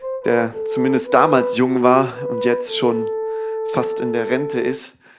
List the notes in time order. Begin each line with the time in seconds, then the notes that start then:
0.00 C5
0.22 B4
0.52 A4
1.05 B4
1.58 F#4
2.12 B4
2.66 A4